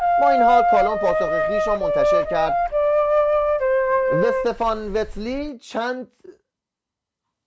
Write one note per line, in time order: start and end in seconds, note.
0.00 0.88 F5
0.88 1.77 D#5
1.79 2.23 D5
2.24 2.46 D#5
2.46 2.68 F5
2.71 3.59 D5
3.59 4.49 C5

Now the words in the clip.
ما این حال کالان پاسخ خیش را منتشر کرد وستفان وتلی چند